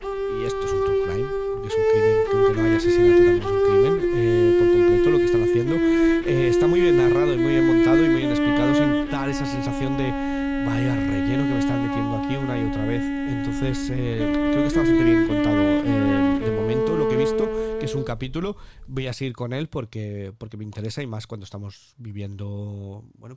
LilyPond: \new Staff \with { instrumentName = "viola" } { \time 4/4 \tempo 4 = 106 g'2. a'4 | g'8 e'8 f'4 g'4 f'4~ | f'2 e'4 f'4~ | f'4 e'4. d'4. |
cis'1~ | cis'1~ | cis'4 d'4 e'4 d'4 | cis'4 a2. | }